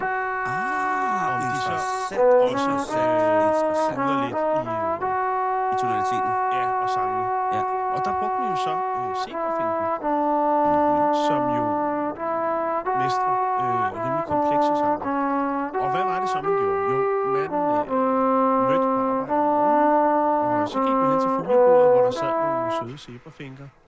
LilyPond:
\new Staff \with { instrumentName = "trombone" } { \time 4/4 \tempo 4 = 84 fis'2. b8 cis'8 | dis'4. cis'8 dis'8 e'8 fis'4~ | fis'1~ | fis'4 e'4 d'2~ |
d'4 e'4 fis'4. e'8 | d'4 cis'4 fis'4 g'4~ | g'8 d'8 c'2 d'4~ | d'4 c'4 b4 e'4 | }